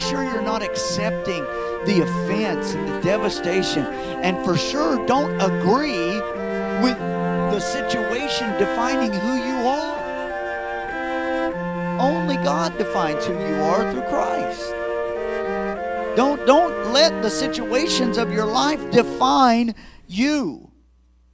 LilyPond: <<
  \new Staff \with { instrumentName = "flute" } { \time 4/4 \tempo 4 = 99 c''2 d''4 c''4 | ais'4 a'8 g'2 c''8~ | c''4. d''4 e''4 f''8~ | f''4. g''4. a''4~ |
a''4 g''2 a''4~ | a''4 d''4 dis''4 f''4 | d''4 dis''4 f''8 dis''8 d''4 | dis''4 c''4 cis''4 gis'8 ais'8 | }
  \new Staff \with { instrumentName = "horn" } { \time 4/4 a'8 ais'8 c''4. ais'4 a'8~ | a'8 g'8 f'4. e'4 f'8~ | f'8 a'4 ais'2 a'8~ | a'8 c''4 d''8 c''2 |
d''2 c''2~ | c''4 ais'2 c''4 | ais'2 c''4 ais'4~ | ais'4 gis'4. fis'8 f'4 | }
  \new Staff \with { instrumentName = "cello" } { \time 4/4 c'4 f'2~ f'8. dis'16 | d'8 e'16 d'16 c'8 d'4 c'4.~ | c'8 f'2 g'4 c'8~ | c'8 f'4 ais'8 e'4 f'4~ |
f'2 e'4 f'4~ | f'2 g'4 f'4~ | f'4 g'4 f'2 | dis'2 cis'2 | }
  \new Staff \with { instrumentName = "cello" } { \time 4/4 f8 g8 a8 f8 ais4 f4 | g4 a8 ais8 c'4. a8~ | a8 f4 ais4 g4 f8~ | f8 a4 ais8 c'4 f'8 e'8 |
d'8 c'8 ais4 c'4 f4~ | f4 ais8 a8 g4 a4 | ais4 a8 g8 a4 ais8 gis8 | g8 dis8 gis8 fis8 f8 dis8 cis4 | }
>>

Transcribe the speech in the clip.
sure you're not accepting the offense and the devastation. And for sure, don't agree with the situation defining who you are. Only God defines who you are through Christ. Don't, don't let the situations of your life define you.